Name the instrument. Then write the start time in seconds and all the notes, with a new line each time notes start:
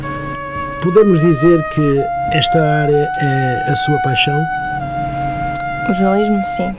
flute
0.01 C#5
0.98 D#5
1.95 F5
2.90 F#5
4.79 F5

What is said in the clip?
Podemos dizer que esta área é a sua paixão? O jornalismo, sim.